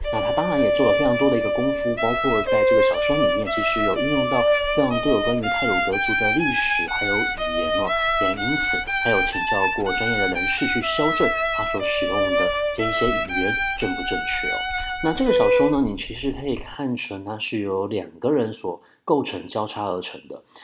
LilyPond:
\new Staff \with { instrumentName = "violin" } { \time 4/4 \tempo 4 = 122 d''1 | e''4 c''4 d''4 e''4 | d''2 dis''4 f''4 | g''4 gis''4 fis''4 dis''4 |
e''4 fis''4 g''4 a''4 | fis''4 g''8 fis''8 e''2 | d''2 e''4 g''4 | fis''2. b'4 | }